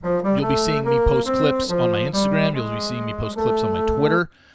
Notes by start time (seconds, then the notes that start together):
0.03 F3
0.23 G3
0.41 A3
0.84 A#3
1.24 C4
1.68 F3
2.12 G3
2.53 G#3
3.35 A3